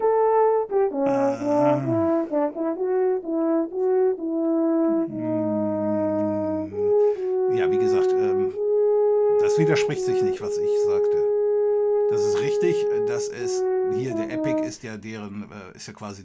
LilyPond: \new Staff \with { instrumentName = "horn" } { \time 4/4 \tempo 4 = 130 a'4. g'8 cis'4 d'4 | e'4 d'8 e'8 fis'4 e'4 | fis'4 e'2 dis'4~ | dis'2~ dis'8 gis'4 fis'8~ |
fis'2~ fis'8 gis'4.~ | gis'4. fis'4 gis'4.~ | gis'1~ | gis'4 fis'4. e'8 dis'4 | }